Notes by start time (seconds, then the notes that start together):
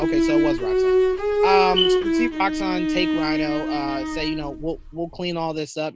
0.00 E4
0.59 F#4
1.18 G#4
1.73 F#4
2.03 E4
2.31 D#4